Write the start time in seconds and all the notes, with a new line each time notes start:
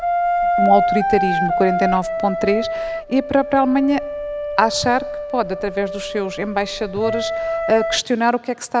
0.00 F5
0.99 G5
1.49 F5
2.00 E5
3.00 D5
6.99 E5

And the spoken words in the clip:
um autoritarismo do 49.3 e a própria Alemanha achar que pode, através dos seus embaixadores, uh, questionar o que é que se está